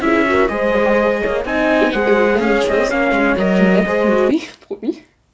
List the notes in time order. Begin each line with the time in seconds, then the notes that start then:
0.00 C#4 E4 G#4 E5
0.25 F#4 A#4
0.47 G#3 G#4 C5 D#5
1.21 A#3 C#5
1.44 C4 D#4 D#5 G#5
1.92 G#3 G#4 C5 F#5
2.39 C#4 C#5 F5
2.68 C4 D#5
2.89 A#3 C#4 F5
3.11 G#3
3.37 F#3 A#4 D#5
3.86 G#3 G#4 C5
4.07 F#4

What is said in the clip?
Non, mais clairement. On devrait pas te forcer. Et euh, dernière chose, je vais pas- et après je m'arrête, je me tais, promis.